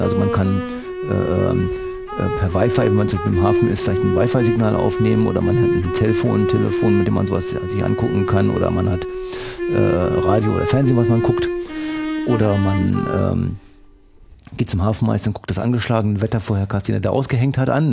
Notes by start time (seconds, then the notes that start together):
0.01 A#3
0.42 B3
0.82 F#4
2.07 G#4
2.51 F#4
3.14 G#4
3.32 F4
3.78 F#4
4.37 F4
4.59 F#4
5.40 F4
5.84 F#4
6.06 F4
6.25 F#4
6.69 F4
7.07 F#4
9.57 F4
9.98 F#4
10.42 G#4
10.82 F4
11.69 D#4
12.29 D4
12.41 C4
12.48 D4
12.93 G4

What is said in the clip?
Also man kann äh, ähm, äh, per Wi-Fi, wenn man zum Beispiel im Hafen ist, vielleicht ein Wi-Fi-Signal aufnehmen oder man hat ein Telefon, ein Telefon, mit dem man sowas sich angucken kann oder man hat äh, Radio oder Fernsehen, was man guckt. Oder man ähm, geht zum Hafenmeister und guckt das angeschlagene Wettervorhercast, den er da ausgehängt hat, an.